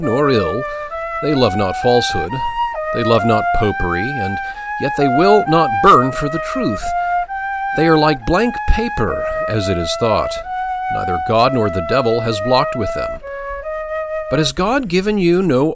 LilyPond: \new Staff \with { instrumentName = "flute" } { \time 4/4 \tempo 4 = 132 d''2 e''4 fis''4 | g''4 ais''4 dis''4 f''4 | g''2 gis''4 f''4 | g''4 dis''2 f''4 |
g''2 gis''2 | dis''4 e''2 fis''4~ | fis''4 e''2 dis''4 | e''4 cis''4 dis''2 | }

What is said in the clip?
nor ill, they love not falsehood, they love not popery, and yet they will not burn for the truth. They are like blank paper, as it is thought. Neither God nor the devil has blocked with them. But has God given you no